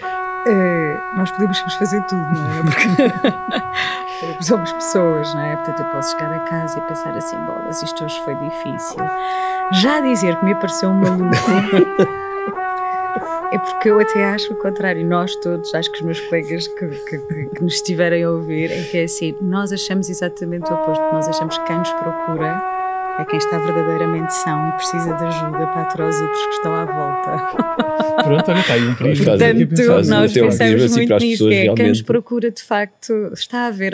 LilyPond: \new Staff \with { instrumentName = "trombone" } { \time 4/4 \tempo 4 = 67 fis'1~ | fis'4 e'2.~ | e'2 fis'4 e'4~ | e'8 fis'8 g'4 fis'8. e'16 fis'8 a'8 |
gis'1~ | gis'2. dis'4 | e'4 fis'4 gis'4 fis'4 | e'8 fis'8 gis'4 fis'8. e'16 dis'4 | }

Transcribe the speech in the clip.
uh, nós podemos fazer tudo, não é? Porque somos pessoas, não é? Portanto, eu posso chegar a casa e pensar assim: bolas, isto hoje foi difícil. Já dizer que me apareceu um maluco. é porque eu até acho o contrário. Nós todos, acho que os meus colegas que, que, que, nos estiverem a ouvir, é que é assim: nós achamos exatamente o oposto. Nós achamos que quem nos procura é quem está verdadeiramente são e precisa de ajuda para aturar os outros que estão à volta. Pronto, olha, está aí um perigo. Portanto, nós pensamos assim muito nisso, é quem nos procura de facto está a ver